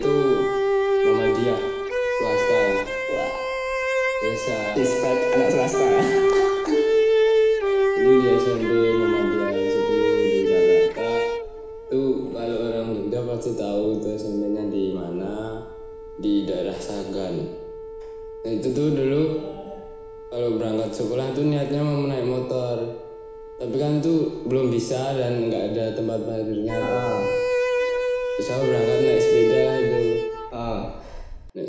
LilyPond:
\new Staff \with { instrumentName = "violin" } { \time 4/4 \tempo 4 = 63 g'2 b'4 c''4~ | c''4 b'4 g'4 a'4 | g'4 f'4 ais'4 a'8 ais'8 | a'1~ |
a'1~ | a'1~ | a'1 | b'2 a'2 | }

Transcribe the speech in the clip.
itu Muhammadiyah swasta. Wah. Biasa. Respect anak swasta. Itu di SMP Muhammadiyah 10 Yogyakarta. Itu kalau orang Jogja pasti tahu itu SMP-nya di mana? Di daerah Sagan. Nah, itu tuh dulu kalau berangkat sekolah tuh niatnya mau naik motor. Tapi kan itu belum bisa dan nggak ada tempat parkirnya tuh. ah. Terus aku berangkat naik sepeda itu ah naik